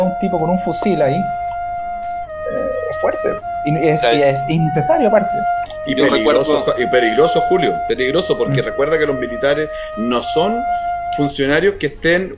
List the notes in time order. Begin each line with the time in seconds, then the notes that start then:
0.00 F5
2.26 D#5
3.40 F5
4.55 F#5
5.08 F5
5.66 D#5
6.78 F5
7.95 D#5
10.20 F5